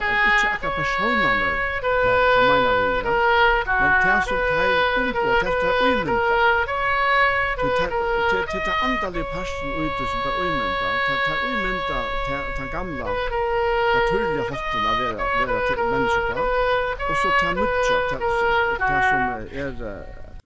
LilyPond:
\new Staff \with { instrumentName = "oboe" } { \time 4/4 \tempo 4 = 99 gis'4 cis''2 b'4~ | b'4 ais'4 fis'4 b'4~ | b'8 ais'8 b'4 ais'4 cis''4~ | cis''8 b'8 ais'4 dis''4 cis''4~ |
cis''1~ | cis''4. b'8 ais'2 | dis''4 cis''8 b'8 ais'4 b'4 | cis''4 b'4 ais'4 fis'4 | }